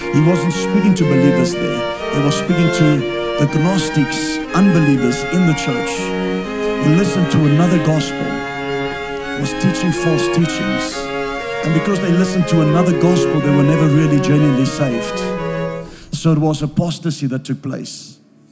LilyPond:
<<
  \new Staff \with { instrumentName = "violin" } { \time 4/4 \tempo 4 = 121 ais'2 c''4 d''4 | dis''4 f''4 d''4 g''4~ | g''4 gis''4 f''2 | dis''1 |
f''2~ f''8 fis''8 gis''4~ | gis''4 fis''4 f''2 | dis''2 cis''2~ | cis''4 dis''2 cis''4 | }
  \new Staff \with { instrumentName = "violin" } { \time 4/4 f'4 ais'4 a'4 ais'4~ | ais'4 c''4 ais'2~ | ais'4 gis'2 ais'4~ | ais'4 gis'4. g'8 gis'4~ |
gis'1 | cis''4 dis''4 cis''2~ | cis''4 c''4 gis'4 ais'8 b'8 | cis''2 b'2 | }
  \new Staff \with { instrumentName = "viola" } { \time 4/4 cis'2 f'2 | g'4 f'2 dis'4~ | dis'2 cis'2~ | cis'4 c'4 cis'4 dis'4 |
cis'2. dis'4 | f'4 dis'4 gis'4 ais'4~ | ais'4 gis'8 fis'8 f'4 fis'4~ | fis'4. dis'8 gis'2 | }
  \new Staff \with { instrumentName = "cello" } { \time 4/4 ais4 fis4 f4 ais4 | a8 g8 a4 ais4 dis4 | dis'4 c'4 cis'4 ais4 | fis4 gis4 ais4 c'4 |
cis'4 cis4 cis'4 c'4 | ais4 c'4 cis'4 ais8 gis8 | fis4 gis4 cis4 fis8 gis8 | ais8 fis8 b8 ais8 gis8 fis8 e4 | }
>>